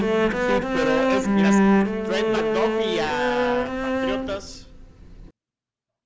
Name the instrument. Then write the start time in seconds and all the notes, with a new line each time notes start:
cello
0.00 A3
0.32 B3
0.62 C4
1.24 G3
1.86 A3
3.08 B3
3.66 C4